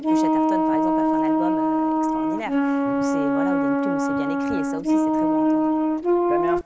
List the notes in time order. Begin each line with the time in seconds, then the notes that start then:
0.00 D#4
2.42 C#4
4.81 D#4
6.00 F4